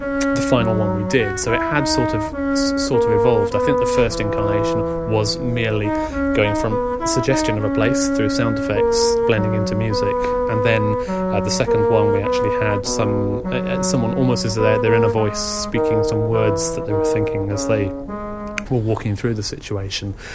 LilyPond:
\new Staff \with { instrumentName = "bassoon" } { \time 4/4 \tempo 4 = 103 cis'4 fis4 fis'8 e'8 dis'4 | cis'4 ais4 b4 e4~ | e2 dis'8 cis'8 dis'8 b8 | e'8 dis'8 cis'2 ais4 |
fis4 b2 fis4 | ais4 b4 b,4 fis4~ | fis4 b8 ais8 gis4 dis4 | e4 dis4 cis4 gis4 | }